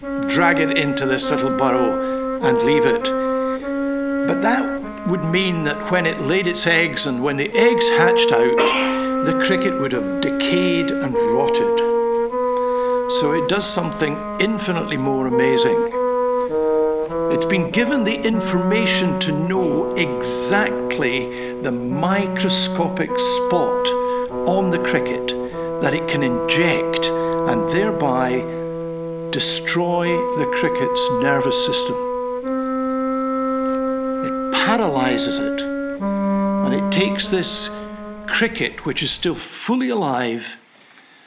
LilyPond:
\new Staff \with { instrumentName = "bassoon" } { \time 4/4 \tempo 4 = 50 cis'4 c'4 ais8 c'8 cis'4 | gis2~ gis16 ais4 c'8.~ | c'16 cis'4 ais4 b4 gis8.~ | gis8. ais8 b8 dis8 e8 cis8 fis8.~ |
fis16 b,2 fis4 b8.~ | b16 b,4 e2~ e8.~ | e4 b2 c'4~ | c'4 cis'4 g4 gis4 | }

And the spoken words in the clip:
drag it into this little burrow, and leave it. But that would mean that when it laid its eggs and when the eggs hatched out, the cricket would have decayed and rotted. So it does something infinitely more amazing. It's been given the information to know exactly the microscopic spot on the cricket that it can inject and thereby destroy the cricket's nervous system. It paralyzes it. And it takes this cricket, which is still fully alive